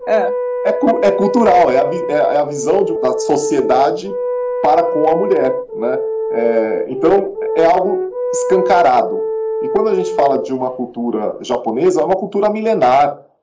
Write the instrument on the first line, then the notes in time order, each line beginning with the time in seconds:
horn
0.00 B4
2.44 A4
4.04 B4
5.68 A4
6.90 G4
7.33 A4
7.70 F#4
8.10 B4
8.92 A4